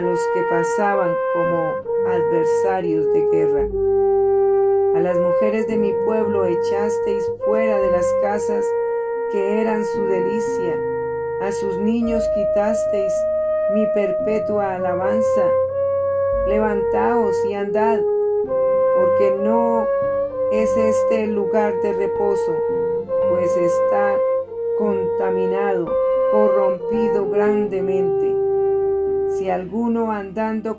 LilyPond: \new Staff \with { instrumentName = "horn" } { \time 4/4 \tempo 4 = 65 ais'4 c''4 ais'4 gis'4 | g'4. c''8 ais'2 | c''4 ais'2.~ | ais'4 dis''2. |
cis''16 c''8. cis''4 ais'4 gis'4 | c''4 cis''4 c''4 ais'4~ | ais'4 c''4. ais'4. | c''4 ais'8 gis'8 g'2 | }